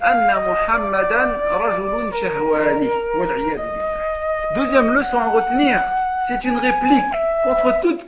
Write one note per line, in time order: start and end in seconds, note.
0.00 0.33 F5
0.33 0.69 D#5
0.72 2.11 D5
2.11 3.54 A#4
3.55 4.98 D#5
4.98 6.41 F#5
6.43 7.12 G#5
7.12 7.83 E5